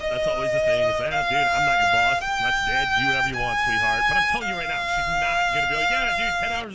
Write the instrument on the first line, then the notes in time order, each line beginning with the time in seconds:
violin
0.00 D#5
1.11 F5
2.21 G5
3.33 G#5
4.40 F5